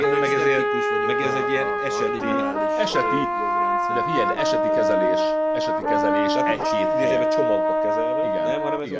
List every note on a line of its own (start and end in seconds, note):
0.02 2.20 G#4
2.20 2.54 C#4
2.54 2.90 D#4
2.93 4.36 F4
4.36 5.82 D#4
5.84 6.57 D4
6.61 8.80 D#4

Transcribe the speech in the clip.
meg- meg, meg ez ilyen- vagyok meg ez a, egy ilyen a, eseti- a eseti- jogrendszer. De figyelj, de eseti kezelés, eseti kezelés Tehát egy-két helyen. csomagba kezelve, Igen. nem, hanem ez Igen.